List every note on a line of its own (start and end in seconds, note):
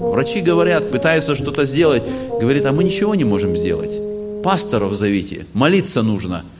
0.00 0.46 A#3
0.46 0.90 G#3
0.90 1.36 C#4
1.38 1.83 C#3
1.83 2.06 C#4
2.06 2.29 C4
2.29 2.52 A#3
2.52 2.75 G#3
2.75 3.21 G3
3.21 5.05 G#3